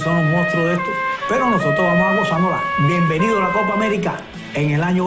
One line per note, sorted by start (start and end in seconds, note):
0.00 0.77 D#5
0.77 1.17 C5
1.20 1.59 C#5
1.59 2.35 D#5
2.35 3.15 C#5
3.18 3.98 C5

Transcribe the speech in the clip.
son los monstruos de esto. Pero nosotros vamos a gozándola. Bienvenido a la Copa América en el año